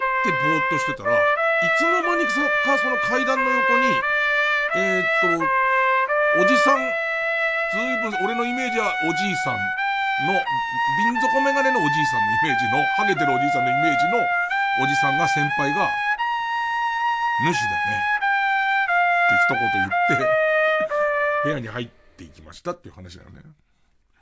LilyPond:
\new Staff \with { instrumentName = "trumpet" } { \time 4/4 \tempo 4 = 89 c''4. d''8 e''4 d''4~ | d''4 c''4 d''4 e''4 | c''4 d''4 e''2 | fis''2~ fis''8 g''4 ais''8~ |
ais''8 a''2 g''4 f''8~ | f''4. g''4. gis''4 | ais''2 gis''4 g''4 | f''4 g''8 f''8 dis''4 d''4 | }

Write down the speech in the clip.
てぼーっとしてたら、いつの間にかその階段の横に、えー、っと、おじさん、ずいぶん、俺のイメージはおじいさんの、瓶底メガネのおじいさんのイメージの、ハゲてるおじいさんのイメージの、おじさんが先輩が、主だね。って一言言って、部屋に入っていきましたっていう話だよね。